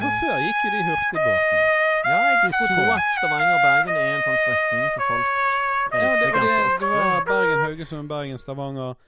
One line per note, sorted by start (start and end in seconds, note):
0.00 1.14 G#5
1.14 2.03 D#5
2.03 2.48 F5
2.51 2.96 F#5
2.96 3.17 G#5
3.17 3.39 F#5
3.39 3.85 F5
3.86 4.98 D#5
4.98 5.89 C#5
5.91 6.33 D#5
6.33 6.78 C5
6.80 7.26 C#5
7.26 7.71 A#4